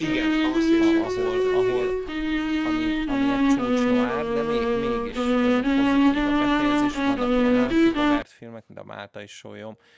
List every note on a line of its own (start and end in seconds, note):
0.03 0.53 D#4
0.53 1.03 E4
1.03 2.06 F#4
2.08 3.07 D#4
3.07 3.58 C#4
3.58 4.08 B3
4.08 5.10 A#3
5.15 5.63 B3
5.63 6.14 C#4
6.14 6.91 D4
6.94 7.17 C#4
7.17 7.68 B3
7.70 7.94 E4
7.94 8.20 D4